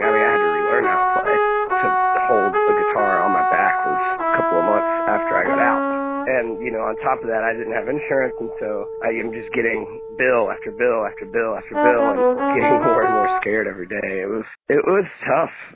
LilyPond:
\new Staff \with { instrumentName = "trombone" } { \time 4/4 \tempo 4 = 143 gis'2 fis'4 gis'4 | fis'2 gis'4 fis'4~ | fis'2 e'2~ | e'4 cis'2 a'4~ |
a'1~ | a'1~ | a'1 | d'8 cis'8 b8 cis'8 d'8 e'8 fis'4 | }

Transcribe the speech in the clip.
I mean, I had to relearn how to play. To hold a guitar on my back was a couple of months after I got out. And, you know, on top of that, I didn't have insurance. And so I am just getting bill after bill after bill after bill and getting more and more scared every day. It was, it was tough.